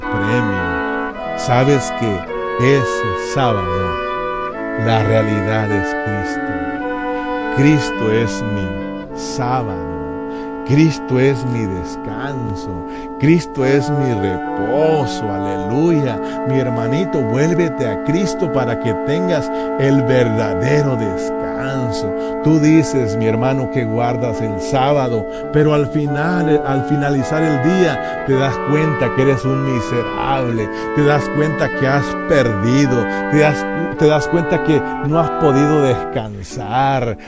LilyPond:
<<
  \new Staff \with { instrumentName = "flute" } { \time 4/4 \tempo 4 = 53 b'4 e''4 cis''4 d''4 | e''4 fis''2 e''4~ | e''1 | fis''2 e''2~ |
e''1~ | e''2. fis''4 | e''4 d''2 cis''4 | d''4 b'4 a'4 g'4 | }
  \new Staff \with { instrumentName = "oboe" } { \time 4/4 fis'4 b'4 cis''4 b'4 | a'2 b'2 | a'1~ | a'1~ |
a'1~ | a'1 | gis'4 a'4 b'4 a'4~ | a'4 g'4 fis'4 e'4 | }
  \new Staff \with { instrumentName = "clarinet" } { \time 4/4 d'8 cis'8 b4 fis'2 | e'4 d'2. | cis'1 | d'2 cis'2~ |
cis'1~ | cis'2. d'8 cis'8 | b4 fis'4 e'2 | d'2~ d'8 c'8 b4 | }
  \new Staff \with { instrumentName = "bassoon" } { \time 4/4 b8 a8 gis4 ais4 b4 | cis'4 d'8 cis'8 b8 a8 g4 | a1 | d8. e16 fis8 d8 a2~ |
a1~ | a2. d4 | e4 fis4 gis4 a8 g8 | fis4 g4 d4 e4 | }
>>